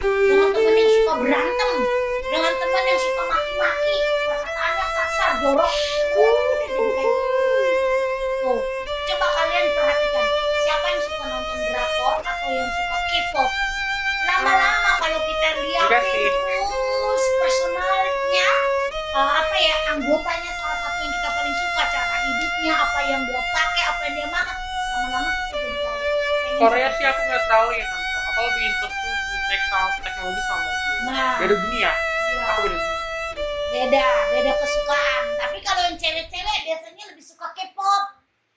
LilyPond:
\new Staff \with { instrumentName = "violin" } { \time 4/4 \tempo 4 = 54 g'8 a'8 b'4 c''4 d''4 | e''4 d''4 c''2 | d''2 dis''4 f''4 | g''4 f''8 dis''8 cis''4 c''4 |
cis''4 dis''4 f''2~ | f''2 fis''4 d''4 | e''4 fis''4 g''4 fis''4 | e''2 d''2 | }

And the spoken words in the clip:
dengan teman yang suka berantem, dengan teman yang suka maki-maki, perkataannya kasar, jorok, lama-lama kita jadi kayak gitu. Tuh, coba kalian perhatikan, siapa yang suka nonton drakor atau yang suka K-pop, lama-lama kalau kita liatin terus personalnya eh, apa ya anggotanya salah satu yang kita paling suka cara hidupnya apa yang dia pakai apa yang dia makan lama-lama kita jadi kayak pengen Korea sih aku nggak terlalu ya tante. Aku lebih interest tuh di tech sama teknologi sama mobil. Nah. Beda dunia. Iya. Aku beda dunia. Beda dunia. beda beda kesukaan tapi kalau yang cewek-cewek biasanya lebih suka K-pop